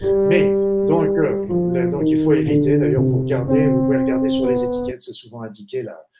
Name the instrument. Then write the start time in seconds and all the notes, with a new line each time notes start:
tuba
0.00 G3
1.48 F3
1.96 D#3
2.46 D3
2.96 C3
3.47 C4
4.42 B3